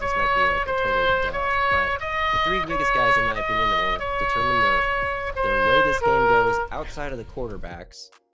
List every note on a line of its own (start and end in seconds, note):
0.00 0.66 C#5
0.66 1.32 C5
1.32 1.99 C#5
2.00 2.66 D#5
2.68 3.35 C#5
3.35 3.99 D#5
3.99 5.32 C#5
5.35 6.01 C5
6.01 6.67 A#4